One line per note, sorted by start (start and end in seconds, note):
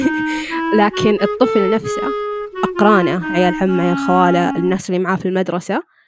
0.00 0.44 D#4
0.48 0.90 E4
0.90 1.12 F#4
1.15 1.38 G#4
1.38 1.81 A4
1.81 2.49 G#4
2.52 2.72 F#4
2.72 3.18 F4
3.18 3.63 D#4
3.64 4.78 C#4